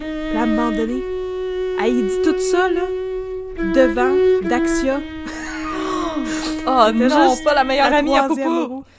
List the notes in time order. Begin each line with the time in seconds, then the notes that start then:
0.00 D#4
0.89 F#4
3.56 E4
3.97 F#4
4.43 E4
4.89 D#4